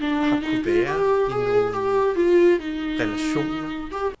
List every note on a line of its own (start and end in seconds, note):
0.00 0.41 D4
0.41 0.63 D#4
0.64 0.86 F4
0.86 1.30 G4
1.30 1.73 G#4
1.73 2.15 G4
2.15 2.59 F4
2.59 3.90 D#4
3.91 4.13 G4